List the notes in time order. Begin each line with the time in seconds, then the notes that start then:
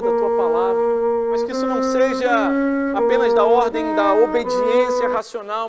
0.00 A#3
1.49 C4
2.24 C#4
2.96 A#3
3.72 D#4
4.43 B3